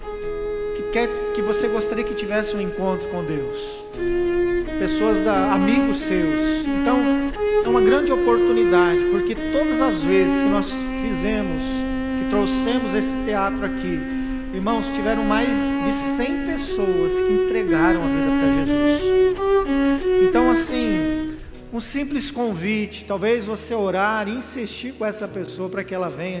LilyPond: \new Staff \with { instrumentName = "viola" } { \time 4/4 \tempo 4 = 90 gis'1~ | gis'2 f'4 dis'4 | cis'4 dis'4 cis'4 gis'8 fis'8 | f'2 dis'4 cis'4 |
c'1~ | c'2 cis'2~ | cis'4 fis'4. e'8 cis'4 | d'8 fis'8 g'8 cis'8 fis'8 e'8 dis'4 | }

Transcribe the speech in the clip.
que, quer, que você gostaria que tivesse um encontro com Deus. Pessoas, da, amigos seus. Então, é uma grande oportunidade, porque todas as vezes que nós fizemos, que trouxemos esse teatro aqui, Irmãos, tiveram mais de 100 pessoas que entregaram a vida para Jesus. Então, assim, um simples convite, talvez você orar e insistir com essa pessoa para que ela venha